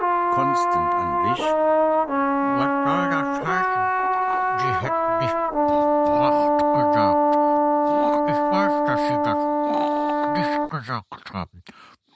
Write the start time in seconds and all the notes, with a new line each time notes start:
0.00 F4
1.40 D#4
2.07 C#4
3.45 F#4
4.84 E4
5.52 D4